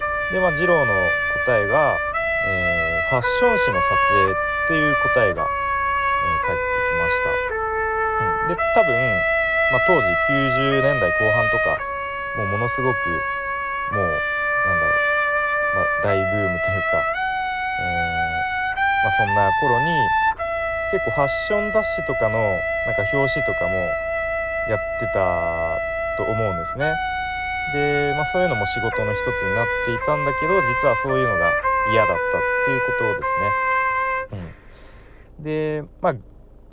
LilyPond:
\new Staff \with { instrumentName = "trumpet" } { \time 4/4 \tempo 4 = 56 d''2 e''4 b'8 cis''8 | d''4 cis''4 b'4 a'4 | e''2 dis''4 cis''4~ | cis''4 d''2 e''4 |
fis''4. g''8 a''4 e''4~ | e''1~ | e''4 fis''2 b'4 | c''4 d''8 c''8 b'4 c''4 | }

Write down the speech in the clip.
でまあ二郎の答えが、えー、ファッション誌の撮影っていう答えが、えー、返ってきました。うん、で多分、まあ、当時90年代後半とか もうものすごくもうなんだろう、まあ、大ブームというか、えーまあ、そんな頃に結構ファッション雑誌とかのなんか表紙とかもやってたと思うんですね。で、まあ、そういうのも仕事の一つになっていたんだけど実はそういうのが嫌だったっていうことをですね。うん、で、まあ、